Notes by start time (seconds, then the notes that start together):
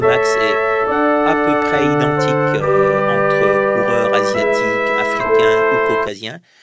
0.00 A3 A4 C#5 E5
0.86 D4 D5 F#5
1.74 D3
2.16 C5
2.60 G3 G4 B4 D5
4.34 G#3 E4 E5
5.19 A3 A4 C5